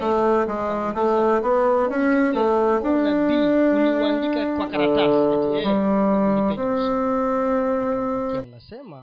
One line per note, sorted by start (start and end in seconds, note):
0.00 0.46 A3
0.47 0.94 G#3
0.94 1.41 A3
1.42 1.89 B3
1.89 2.34 C#4
2.34 2.81 A3
2.82 4.69 D4
4.72 5.62 D3
5.62 6.55 G3
6.55 8.43 C4